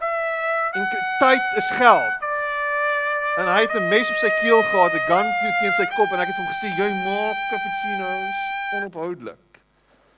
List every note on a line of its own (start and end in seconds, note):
0.00 0.72 E5
0.72 2.20 F#5
2.20 3.68 D5
3.68 5.15 D#5
5.15 5.89 F5
5.90 8.87 G5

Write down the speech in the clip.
En tyd is geld. En hy het 'n mes op sy keel gehad, 'n gun teen sy kop en ek het vir hom gesê jy maak cappuccino's onophoudelik.